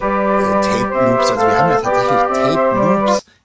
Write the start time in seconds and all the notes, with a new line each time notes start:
0.00 G3 G4 B4 D5
0.88 C4 C5 E5
1.16 B3
1.35 A3 A4 F5
1.82 B3 G4 D5 G5
2.06 F5
2.28 C4 E5
2.52 C5
2.73 G3 D5
2.99 B4
3.05 F4